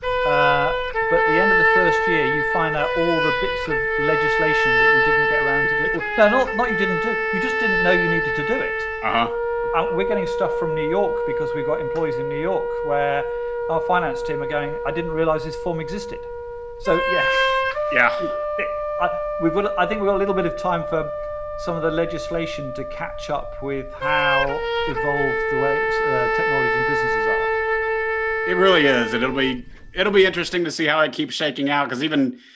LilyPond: \new Staff \with { instrumentName = "oboe" } { \time 4/4 \tempo 4 = 65 b'4 a'2 b'4 | a'2~ a'8 gis'8 a'4~ | a'2 ais'2~ | ais'1~ |
ais'2~ ais'16 c''4 d''8.~ | d''1~ | d''2 c''8 ais'8 a'4~ | a'1 | }